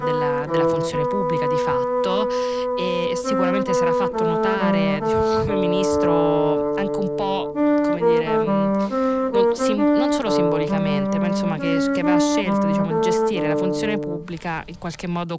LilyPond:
\new Staff \with { instrumentName = "bassoon" } { \time 4/4 \tempo 4 = 135 b4 e4 b2~ | b2.~ b16 c'8.~ | c'16 b4 a4 g4 a8.~ | a16 d2.~ d8.~ |
d4 d'4 ais8 a8 g4 | c'4 ais8 c'8 d'4 d4 | g2 cis'4 d'4 | g4 a4 d2 | }